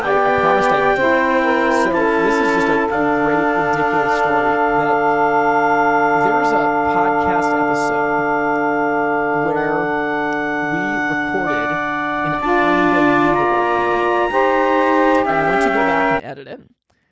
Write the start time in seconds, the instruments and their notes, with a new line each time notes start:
0.00 cello B3, saxophone G4 D5, clarinet G5
0.95 cello C4, saxophone E4 C5
1.41 saxophone A#4
1.92 cello C#4, saxophone A4, clarinet A5
2.89 saxophone D4, cello D4, clarinet F5
4.77 cello D3
9.54 clarinet F#5
11.44 saxophone D5
12.40 cello D4, saxophone F4, clarinet A5
13.34 cello A#3, clarinet A#5
14.29 cello D#4, saxophone G4 C5
15.25 cello C#4, saxophone E5, clarinet G5
15.74 saxophone A#4